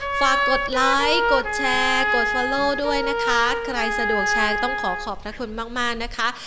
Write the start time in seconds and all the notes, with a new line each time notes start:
0.00 C#5
0.72 B4
0.98 A#4
1.43 G#4
2.83 A#4
3.75 G#4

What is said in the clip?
ฝากกดไล ค์กดแชร์ กด Follow ด้วยนะคะ ใครสะดวกแชร์ต้องขอขอบพระคุณมากๆนะคะ